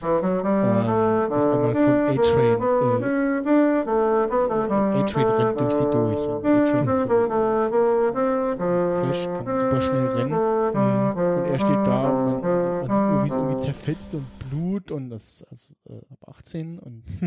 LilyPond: \new Staff \with { instrumentName = "bassoon" } { \time 4/4 \tempo 4 = 140 e8 fis8 g4 a4 d4 | d'4 ais4 b4 cis'4 | d'4 a4 b8 a8 g4 | a4 d2 d'4 |
c'8 ais8 a4 ais4 c'4 | f2 c'2 | a4 g4 f4 g4 | c4 f4 g4 c4 | }